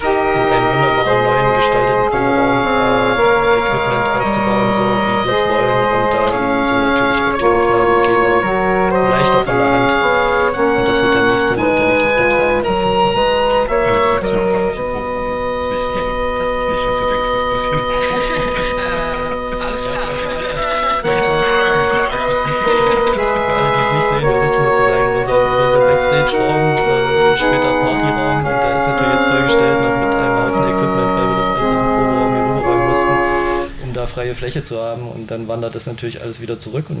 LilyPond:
<<
  \new Staff \with { instrumentName = "oboe" } { \time 4/4 \tempo 4 = 57 dis''2 f''2 | dis''2 f''4 cis''4~ | cis''8 dis''8 f''4 fis''4 gis''4 | ais''4 e''8 dis''2~ dis''8~ |
dis''2.~ dis''8 e''8 | fis''4 dis''4 e''4 cis''4 | dis''8 f''8 fis''2 f''4~ | f''4 dis''2 cis''4 | }
  \new Staff \with { instrumentName = "flute" } { \time 4/4 ais'4 c''4 cis''2~ | cis''4 c''4 cis''2 | ais'8 c''8 cis''2 b'4 | ais'8 b'8 cis''8 ais'8 b'2~ |
b'1 | cis''4 b'2 cis''4 | b'4 ais'4 gis'2 | ais'2 gis'2 | }
  \new Staff \with { instrumentName = "saxophone" } { \time 4/4 g'4 gis'2 ais'4~ | ais'4 gis'2 f'4 | fis'4 gis'4 cis'4 dis'8 f'8 | fis'1~ |
fis'1~ | fis'2 gis'4 fis'4~ | fis'2 dis'4 cis'4~ | cis'2 c'4 f'4 | }
  \new Staff \with { instrumentName = "bassoon" } { \time 4/4 dis'4 gis4 cis'8 c'8 ais8 gis8 | g4 gis4 cis'4 ais4 | fis4 cis'8 b8 ais4 gis4 | fis8 gis8 ais8 fis8 b2~ |
b1 | ais4 b8 ais8 gis4 ais4 | b4 dis'8 ais8 b8 gis8 cis'8 c'8 | ais8 gis8 fis4 gis4 cis4 | }
>>